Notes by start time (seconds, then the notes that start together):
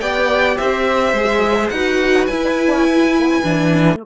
0.00 B3 G4 D5 G5
0.57 C4 C5 E5
1.12 G#3 G#4
1.69 D#4 F#4 B4 F#5
2.26 E4 G#5
3.43 E3 D4